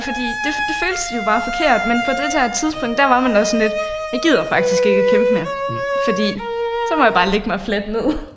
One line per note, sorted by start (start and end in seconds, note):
0.00 0.90 G#5
0.90 2.71 F5
2.72 4.54 D#5
4.54 5.44 B4
5.44 6.35 C#5
6.38 7.29 A#4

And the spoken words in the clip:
fordi det, det føltes jo bare forkert, men på det her tidspunkt, der var man også sådan lidt, jeg gider faktisk ikke at kæmpe mere, mm. fordi så må jeg bare lægge mig fladt ned.